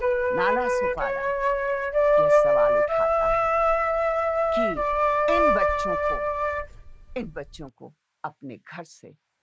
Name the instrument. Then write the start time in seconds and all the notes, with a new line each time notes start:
flute
0.00 B4
0.99 C#5
1.92 D5
2.87 E5
4.75 D5